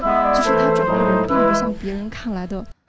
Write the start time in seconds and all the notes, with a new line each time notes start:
0.00 G#3 B3 E4 E5
0.23 D5
0.43 E3 A3 C5
0.86 A2 F#3 D#4
1.26 E3 G#3 E4 B4